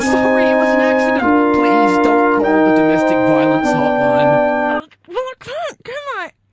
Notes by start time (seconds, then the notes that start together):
0.00 C4 D#4 C5 G#5
1.18 D4 F4 A#4 F5
2.42 D#4 G5
2.99 C5
3.62 B3 D4 D5